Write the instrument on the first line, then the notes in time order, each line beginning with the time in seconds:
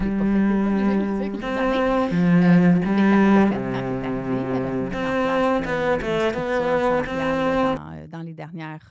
cello
0.00 G3
1.41 C4
2.10 F3
2.85 G3
3.50 C3
4.93 C4
5.64 B3
6.01 A3
6.33 B3
7.06 C4